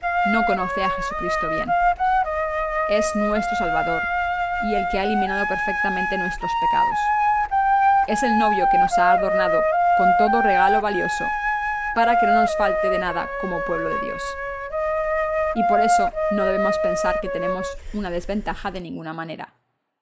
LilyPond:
\new Staff \with { instrumentName = "flute" } { \time 4/4 \tempo 4 = 108 f''4 cis''4 dis''4 f''8 fis''8 | dis''2 f''2~ | f''4 fis''8 gis''2 ais''8~ | ais''8 gis''4 g''4 gis''4 g''8 |
f''8 dis''4 f''4 g''4 gis''8~ | gis''4. f''4 dis''4 cis''8~ | cis''2~ cis''8 dis''4. | f''4 dis''2 cis''4 | }